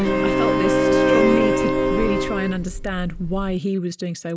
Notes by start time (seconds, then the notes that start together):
0.00 C3 G3 D#4 C5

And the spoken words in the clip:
I felt this strong need to really try and understand why he was doing so